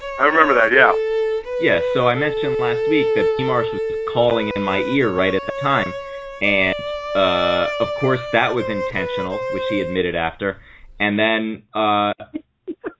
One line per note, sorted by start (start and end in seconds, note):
0.00 0.71 C#5
0.72 1.44 A4
1.44 2.13 B4
2.13 4.27 A4
4.27 4.98 B4
5.00 6.43 C#5
6.43 8.56 D5
8.56 8.92 C5
8.94 9.29 B4
9.30 10.01 C5